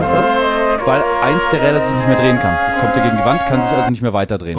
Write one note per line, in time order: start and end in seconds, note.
0.00 0.79 A3
0.00 0.79 C4
0.00 0.78 C5
0.00 0.39 F5
0.39 0.77 D#5
0.77 1.58 A#3
0.77 1.56 F4
0.77 1.96 A#4
0.77 1.55 C#5
1.56 2.36 C4
1.56 2.32 D#4
1.56 2.35 D#5
1.98 3.14 G#4
2.32 2.71 C#4
2.32 3.89 C#4
2.32 3.52 F5
2.74 3.12 C4
3.12 3.51 C#4
3.12 3.52 C#5
3.52 3.89 D#4
3.52 3.89 C5
3.52 3.89 F#5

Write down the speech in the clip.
sich das, weil eins der Räder sich nicht mehr drehen kann. Das kommt hier gegen die Wand, kann sich also nicht mehr weiter drehen.